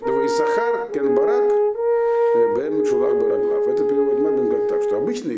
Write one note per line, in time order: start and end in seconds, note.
0.01 0.88 A#4
0.88 1.74 G#4
1.74 2.61 A#4
2.63 5.23 G#4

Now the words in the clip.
Вейсахар кен барак э, бэмек шулах бараглав. Это переводит Мабин как так, что обычный